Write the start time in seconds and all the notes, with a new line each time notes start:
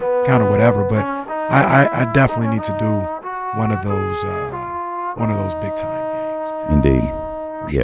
0.00 B3
0.94 C#4
1.28 D#4
1.60 E4
2.28 D#4
2.41 C#4
2.57 D#4
3.22 F#4
3.89 G#4
4.52 F4
5.18 D#4